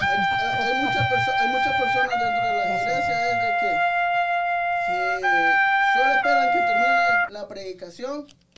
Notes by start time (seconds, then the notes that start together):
0.00 G5
2.10 F5
5.22 G5
6.23 F5